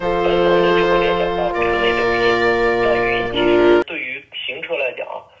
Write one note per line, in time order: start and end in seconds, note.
0.00 1.53 F3
0.00 3.32 F4
0.00 1.53 A4
0.00 1.53 C5
1.53 3.82 A#2
1.53 3.32 A#4
1.53 3.33 D5
3.32 3.82 D4
3.32 3.82 F4
3.32 3.82 A#4